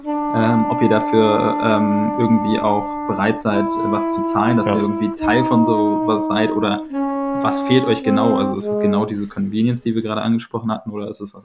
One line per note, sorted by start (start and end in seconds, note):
0.00 3.43 D4
3.46 5.16 E4
5.16 6.86 D#4
6.86 8.00 C#4
8.00 8.56 C4
8.56 9.13 G#3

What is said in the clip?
ähm, ob ihr dafür ähm, irgendwie auch bereit seid, was zu zahlen, dass ja. ihr irgendwie Teil von sowas seid oder was fehlt euch genau? Also ist es genau diese Convenience, die wir gerade angesprochen hatten, oder ist es was